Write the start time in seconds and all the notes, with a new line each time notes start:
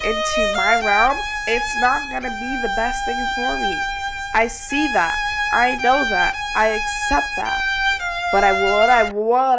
0.00 D#5
0.55 F5
0.81 G5
1.09 G#5
2.21 G5
4.68 G#5
5.78 G5
6.33 G#5
7.45 G5
7.99 F5